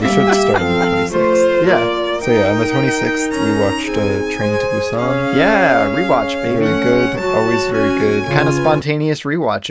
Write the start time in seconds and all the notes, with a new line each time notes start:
0.00 G3 A#3 G4 E5
0.55 F3 C4 A4 F5
1.10 A3 F4 C5
1.67 A#3 A#4 D5
2.21 D#4 G5
3.30 C#4 A#5
3.83 C4 G#4 G#5
4.38 G#3 G#4 C5
4.96 C#4 C#5 F5
6.61 A3 C#4 F#5
6.89 G#3
7.15 F#3 F#4 A5
7.72 C#4 G#5
8.26 C#3 F4
8.54 B4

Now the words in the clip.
We should start on the 26th. yeah. So yeah, on the 26th we watched uh, Train to Busan. Yeah, rewatch, baby. Very good. Always very good. Kind of spontaneous rewatch.